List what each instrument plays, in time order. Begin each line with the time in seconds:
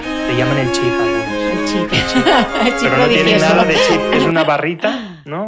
0.00 cello C4, viola D#4, violin D#5 G#5
0.60 cello C#4, viola F4, violin C#5
1.25 cello G#3, viola D#4, violin C5
1.55 violin C#5
1.72 violin C5
1.87 cello C4, viola G#4, violin D#5 F#5
2.48 cello C#4, violin C#5 F5
3.09 cello F#3, viola A#4, violin D#5
3.71 cello G#3, viola G#4, violin C5
4.03 viola F#4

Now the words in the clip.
Le llaman el chip algunas. El chip. Pero no tiene nada de chip, es una barrita, ¿no?